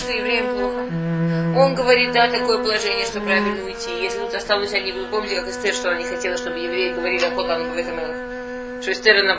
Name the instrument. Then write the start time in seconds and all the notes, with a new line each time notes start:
cello
0.00 B3
0.88 E3
1.80 B3
2.69 A#3
3.13 G#3
3.56 A#3
4.47 B3